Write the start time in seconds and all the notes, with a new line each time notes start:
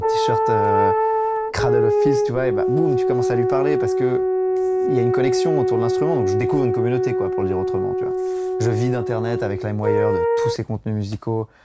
0.01 A4
1.56 G#4
2.35 F#4
9.82 A#4